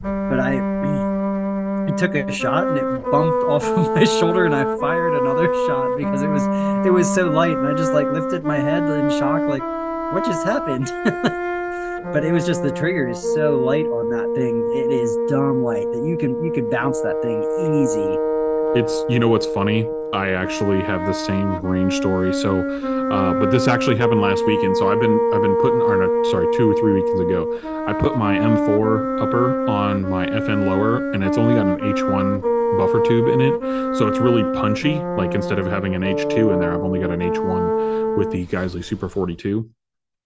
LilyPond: \new Staff \with { instrumentName = "bassoon" } { \time 4/4 \tempo 4 = 50 g2 c'8 b8 a4 | b4 g4 c'4 d'4 | e'4 f'4 f4 ais4~ | ais2 dis2~ |
dis4 dis'4 cis'4 c'4 | ais2. dis'8 d'8 | c'4 cis'4 d'8 c'8 ais4 | c'4 f4 d4 a4 | }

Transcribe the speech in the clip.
But I I took a shot and it bumped off of my shoulder and I fired another shot because it was it was so light and I just like lifted my head in shock like what just happened? but it was just the trigger is so light on that thing. It is dumb light that you can you can bounce that thing easy. it's you know what's funny i actually have the same range story so uh but this actually happened last weekend so i've been i've been putting or not sorry two or three weekends ago i put my m4 upper on my fn lower and it's only got an h1 buffer tube in it so it's really punchy like instead of having an h2 in there i've only got an h1 with the Geissele super 42